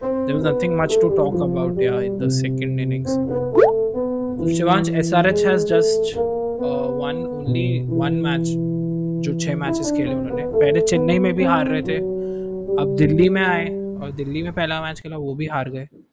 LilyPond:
\new Staff \with { instrumentName = "tuba" } { \time 4/4 \tempo 4 = 137 c'4 b4 a8 g8 f4 | g4 c2 c'8 b8 | a4 b4 e2 | gis4 a4 ais4 b4~ |
b4 b,4 e2~ | e2 e'8 d'8 c'8 b8 | a4 b4 c'4 fis4~ | fis4 g2. | }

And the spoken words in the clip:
there was nothing much to talk about yeah in the second innings. So Shivansh SRH has just uh, won only one match जो छः मैचेस खेले उन्होंने पहले चेन्नई में भी हार रहे थे अब दिल्ली में आए और दिल्ली में पहला मैच खेला वो भी हार गए